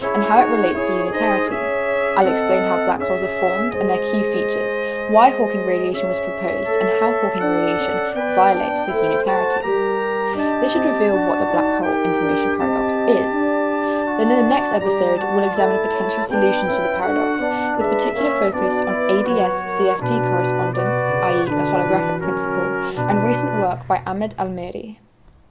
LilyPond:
<<
  \new Staff \with { instrumentName = "trumpet" } { \time 4/4 \tempo 4 = 81 cis''4. dis''8 e''4 fis''4 | e''4 dis''2. | e''2 fis''4 g''4~ | g''8 a''8 ais''4 a''2 |
g''4 a''2. | ais''8 a''4. g''4 fis''4 | e''4 d''4 cis''4 b'4 | d''4 b'4 ais'4 b'4 | }
  \new Staff \with { instrumentName = "horn" } { \time 4/4 gis'4 cis''8 c''8 cis''4 dis''4 | cis''4 c''2. | cis''2 d''2 | c''4 ais'4 dis''4 d''4 |
ais'4 dis''4 d''2~ | d''4. cis''8 b'4 a'8 d''8 | b'8 cis''8 fis'8 b'4 ais'8 fis'4 | b'4 fis'2. | }
  \new Staff \with { instrumentName = "trombone" } { \time 4/4 e'8 fis'8 gis'2 a'4 | gis'1~ | gis'4 a'2 b'8 d'8 | e'8 fis'8 g'2 fis'4 |
g'2. fis'4 | g'8 fis'8 e'4 d'8 e'8 fis'8 d'8~ | d'8 cis'8 d'8 e'8 fis'4 d'4 | fis'4 d'4 cis'4 d'4 | }
  \new Staff \with { instrumentName = "tuba" } { \time 4/4 cis'8 dis'8 e'8 dis'8 cis'4 c'4 | cis'4 gis2. | cis'4 a4 d'8 cis'8 b4 | a4 g4 d'8 c'8 d'8 dis'8~ |
dis'8 d'8 c'4 d'2 | g4 a4 b8 cis'8 d'8 b8 | gis8 ais8 b4 fis4 b,4~ | b,8 cis8 d8 e8 fis4 b,4 | }
>>